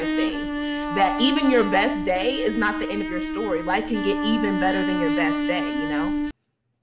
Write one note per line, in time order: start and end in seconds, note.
0.00 0.30 D#4
0.31 2.11 D4
2.15 3.93 D#4
3.93 6.31 D4